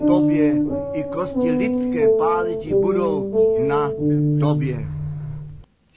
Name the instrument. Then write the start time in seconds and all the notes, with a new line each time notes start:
tuba
0.00 D4
0.69 C#4
1.34 B3
1.99 A3
2.69 G3
3.32 A3
3.98 D3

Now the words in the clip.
tobě i kosti lidské páliti budou na tobě.